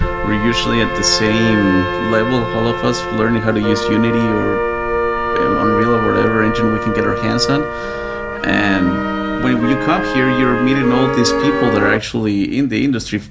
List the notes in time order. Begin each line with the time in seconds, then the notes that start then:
0.00 F3 F4 A4 C5
3.61 A#3 A#4 D5
7.81 G#3
8.39 G3 D#4 D#5
9.59 G#3 G#4 C5
10.79 A#3 C#4 C#5
11.41 G4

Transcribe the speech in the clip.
We're usually at the same level, all of us, learning how to use Unity or Unreal or whatever engine we can get our hands on. And when you come here, you're meeting all these people that are actually in the industry.